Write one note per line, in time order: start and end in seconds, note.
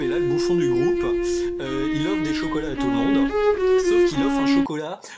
0.01 1.64 F4
1.64 2.74 D#4
2.76 3.29 C#4
3.29 3.57 G#4
3.57 3.84 F#4
3.84 4.11 F4
4.13 4.66 C#4